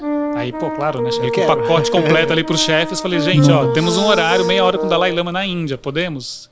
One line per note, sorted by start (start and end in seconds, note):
0.00 0.46 D4
0.51 0.96 D#4
0.96 2.40 A#3
2.40 3.09 D#4
3.11 3.34 D4
3.35 3.57 C4
3.59 3.79 A#3
3.79 4.25 A3
4.27 4.72 A#3
4.72 5.18 D#3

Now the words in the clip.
Aí, pô, claro, né? Cheguei Eu com o quero. pacote completo ali para os chefes. Falei, gente, ó, Nossa. temos um horário, meia hora com o Dalai Lama na Índia, podemos?